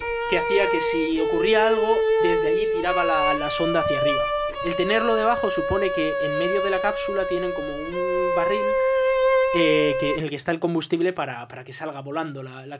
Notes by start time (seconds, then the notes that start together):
0.00 A#4
1.16 A4
2.85 C#5
3.39 D5
4.54 C#5
7.92 C5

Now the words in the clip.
que hacía que si ocurría algo, desde allí tiraba la, la sonda hacia arriba. El tenerlo debajo supone que en medio de la cápsula tienen como un barril eh, que, en el que está el combustible para, para que salga volando la, la